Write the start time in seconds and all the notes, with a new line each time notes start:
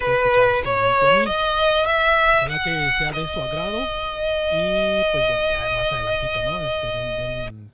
0.00 B4
0.64 C#5
1.26 D#5
1.86 E5
2.48 F#5
3.12 D#5